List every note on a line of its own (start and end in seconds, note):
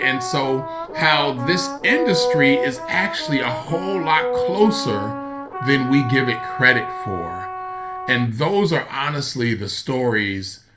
0.00 0.42 F#4
0.42 0.89 E4
0.90 1.35 D#4
1.35 1.81 C#4
1.83 2.75 B3
2.75 3.18 E4
3.18 3.65 D#4
3.69 4.13 C#4
4.13 4.57 B3
4.57 5.50 C#4
5.52 8.29 F#4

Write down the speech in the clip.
And so, how this industry is actually a whole lot closer than we give it credit for. And those are honestly the stories